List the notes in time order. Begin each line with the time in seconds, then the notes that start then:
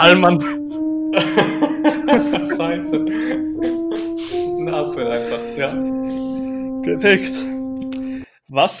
0.00 D4
0.69 D#4
2.15 D4
2.83 D#4
3.57 E4
4.31 F4
4.98 A#3
5.70 C4